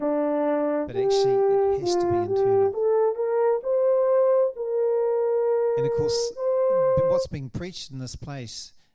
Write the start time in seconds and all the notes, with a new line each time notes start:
0.00 D4
0.93 G4
1.81 F4
2.26 G4
2.73 A4
3.15 A#4
3.63 C5
4.55 A#4
6.36 C5